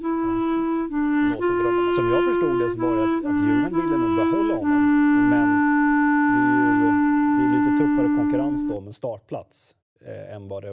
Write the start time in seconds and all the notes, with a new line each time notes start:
0.00 E4
0.89 D4
1.38 F4
2.75 E4
3.21 D4
3.70 E4
4.59 D4